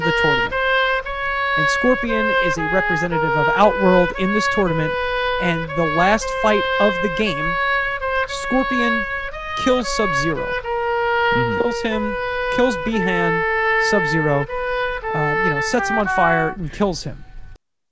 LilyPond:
\new Staff \with { instrumentName = "oboe" } { \time 4/4 \tempo 4 = 116 ais'4 c''4 cis''2 | c''4 gis'4 ais'4 b'4 | cis''4 b'2 cis''4 | c''2 cis''4. c''8 |
cis''2 dis''4 cis''4 | b'8 ais'2~ ais'8 b'4~ | b'4 a'2. | b'4 a'4. g'8 fis'4 | }